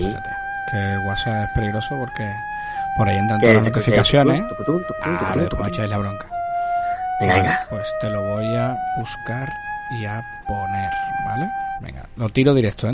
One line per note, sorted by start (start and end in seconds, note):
0.00 2.07 G5
2.07 2.76 G#5
2.76 3.46 G5
3.47 6.26 D#5
6.29 6.94 F5
6.94 7.63 F#5
7.66 8.35 D#5
8.35 8.67 E5
8.67 9.02 F#5
9.03 10.43 G#5
10.44 11.84 G5